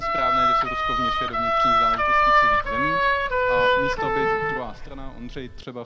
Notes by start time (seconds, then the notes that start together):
0.00 E5
0.65 D#5
1.32 E5
1.97 D5
2.65 C#5
3.30 B4
3.97 A4